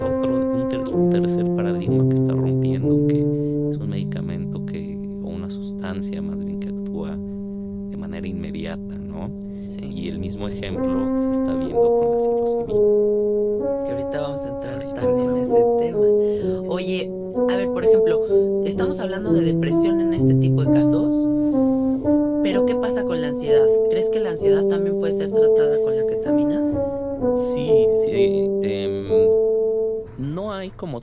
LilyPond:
\new Staff \with { instrumentName = "tuba" } { \time 4/4 \tempo 4 = 64 c'4 f4 c4 d4 | g1~ | g2.~ g8 c'8~ | c'8 ais4 gis4 cis'4. |
b8 ais8 gis8 fis4 b8 a8 g8 | fis8 e8 e'8 c8 d'4 c'8 d'8 | b4 a4 g4 a4 | d'8 cis'8 b8 a8 g4 a4 | }